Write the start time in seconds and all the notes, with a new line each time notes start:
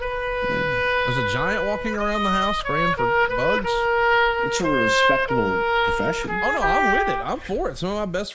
0.00 B4
1.98 D#5
2.64 C#5
2.97 A#4
3.28 B4
3.63 A#4
4.63 C5
5.28 A#4
6.27 G#4
6.60 G4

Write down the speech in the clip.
Yeah. There's a giant walking around the house spraying for bugs. It's a respectable profession. Oh no, I'm with it. I'm for it. Some of my best